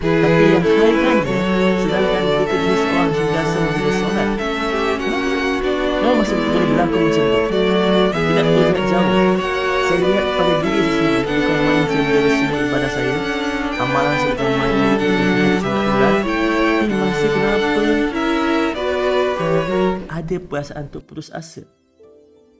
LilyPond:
<<
  \new Staff \with { instrumentName = "violin" } { \time 4/4 \tempo 4 = 96 b'4 a'8 b'8 cis''4 d''4 | e''4 fis''2 e''4 | fis''4 d''2 cis''4 | d''4 e''8 d''8 cis''4 fis''4 |
d''4 e''4 fis''4 g''4 | fis''2 g''4 e''4 | fis''4 e''4 g''4 fis''4~ | fis''4 e''4 d''4 cis''4 | }
  \new Staff \with { instrumentName = "violin" } { \time 4/4 gis'4 e'4 a'2~ | a'2.~ a'8 g'8 | fis'2 e'2 | fis'4 gis'4 ais'4 cis''4 |
b'4 a'2.~ | a'2 b'4 a'4~ | a'4 b'4 cis''4 a'4~ | a'4 ais'4 b'4. ais'8 | }
  \new Staff \with { instrumentName = "viola" } { \time 4/4 e'4 cis'4 fis'2 | cis'4 d'2 cis'4~ | cis'4 d'4 b4 a4~ | a4 b4 fis'2~ |
fis'4 e'4 d'4 cis'4 | d'2. cis'4 | d'4 g'4 e'4 d'4~ | d'4 e'4 fis'4 g'8 fis'8 | }
  \new Staff \with { instrumentName = "cello" } { \time 4/4 e4 a8 gis8 fis4 b8 d8 | a4 d8 e8 fis8 g8 a4 | ais4 b4 gis4 a4 | fis4 e4 fis4 ais4 |
b4 cis'4 b4 a4 | d'4 cis'4 b4 a8 g8 | fis4 g4 a4 d4 | d'4 cis'4 b4 e8 fis8 | }
>>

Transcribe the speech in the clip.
Tapi yang hairannya, sedangkan kita jenis orang sentiasa menjaga solat. Kenapa eh? Kenapa masih boleh berlaku macam tu? Tidak perlu lihat jauh. Saya lihat pada diri saya sendiri, bukan main saya menjaga semua ibadah saya. Amalan saya bukan main lagi, kita punya tahajud semua tak tinggal. Tapi masih kenapa ada perasaan untuk putus asa?